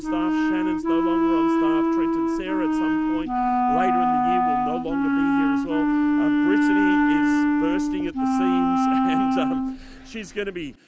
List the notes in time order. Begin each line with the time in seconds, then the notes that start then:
0.00 D#4
0.81 E4
2.43 D#4
3.24 B3
4.86 C#4
5.66 D4
8.13 C4